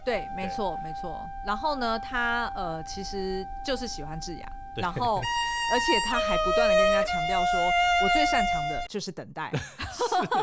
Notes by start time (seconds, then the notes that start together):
0.00 G5
5.22 A#5
6.13 D#5
7.07 F5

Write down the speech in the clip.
对，没错，没错。然后呢，他呃，其实就是喜欢智雅。对。然后，而且他还不断的跟人家强调说：“我最擅长的就是等待，是